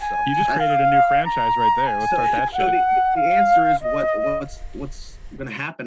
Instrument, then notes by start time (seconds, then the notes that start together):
flute
0.00 G#5
0.59 F5
1.24 A#5
1.86 G#5
2.52 F#5
3.15 F5
3.80 D#5